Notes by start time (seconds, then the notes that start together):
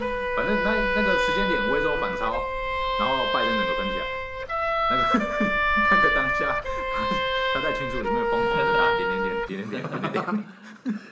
0.00 B4
2.31 C5
4.48 E5
5.19 D5
6.64 C5
8.03 A#4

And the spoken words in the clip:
啊，反正那那个时间点，威州反超，然后拜登整个喷起来，那个那个当下，他他在群组里面疯狂的打点点点点点点点点点。